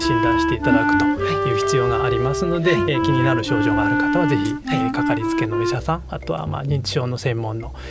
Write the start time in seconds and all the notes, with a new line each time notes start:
0.00 E4
0.59 D4
1.17 G4
2.62 F4
2.90 E4
3.44 D4
4.63 C4
4.92 D4
5.18 E4
5.48 F4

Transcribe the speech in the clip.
診断していただくとはい。いう必要がありますので、はい。えー気になる症状がある方はぜひ、はい。えーかかりつけのお医者さんあとはまあ認知症の専門の